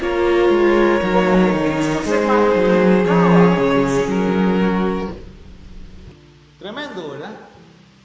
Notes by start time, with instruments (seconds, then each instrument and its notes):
0.00 cello A#3, viola F4, violin A#4 C#5
0.49 cello G#3
1.01 cello F#3, viola D#4
1.53 cello D#3
2.05 cello G#3, violin G#4 C5
2.55 cello F#3
3.04 cello F3, viola C#4, violin C#5
3.57 cello C#3
4.06 cello F#3, violin A#4
4.61 violin F#4